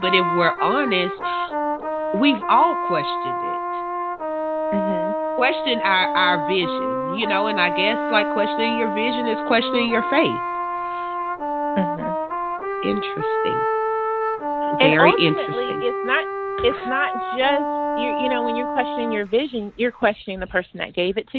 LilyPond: \new Staff \with { instrumentName = "trombone" } { \time 4/4 \tempo 4 = 100 f'4 g'4 f'8 d'8 dis'4 | f'2. dis'4~ | dis'2 d'4 c'4 | d'1 |
c'8 f'2~ f'8 d'4 | dis'8 f'8 g'4 a'2 | d'4 g'2. | fis'4 d'2. | }